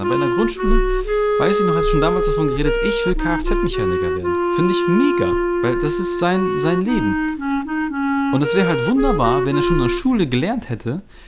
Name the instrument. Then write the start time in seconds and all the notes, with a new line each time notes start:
clarinet
0.00 F4
0.55 F#4
1.04 G#4
2.61 A#4
3.15 D#4
3.43 F4
3.70 F#4
4.20 F4
6.30 F#4
6.84 D#4
7.37 C#4
7.64 D#4
7.89 C#4
8.41 A#4
8.94 G#4
9.20 F#4
9.48 F4